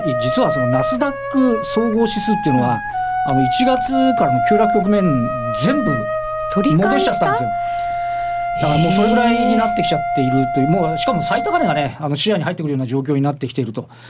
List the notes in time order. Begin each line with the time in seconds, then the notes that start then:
0.00 D#5
0.98 C#5
1.95 G#5
2.91 F#5
3.90 F5
4.83 D#5
6.80 F5